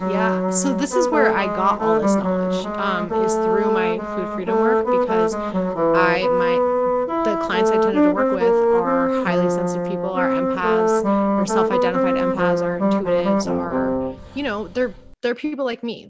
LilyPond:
\new Staff \with { instrumentName = "bassoon" } { \time 4/4 \tempo 4 = 136 fis2 b8 a8 gis4 | a8 g8 fis4 gis4 a4~ | a4 gis4 a4 b8 a8 | gis8 fis8 e4 b2 |
e'4 a4 d'8 c'8 ais4 | c'4 f2 c'4 | a4 g4 a8 b8 c'4 | f4 g8 f8 g8 f,8 c4 | }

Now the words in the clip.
Yeah. So this is where i got all this knowledge um, is through my food freedom work because i my the clients i tended to work with are highly sensitive people are empaths or self-identified empaths are intuitives are you know they're they're people like me.